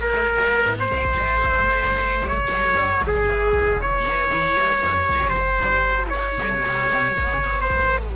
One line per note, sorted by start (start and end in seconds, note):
0.00 0.76 A#4
0.79 2.27 C5
2.27 3.03 C#5
3.07 3.81 G#4
3.81 5.29 C#5
5.29 6.05 C5
6.09 7.61 C#5
7.61 7.99 C5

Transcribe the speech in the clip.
Alle de kalder, så tæt på, men har langt at gå.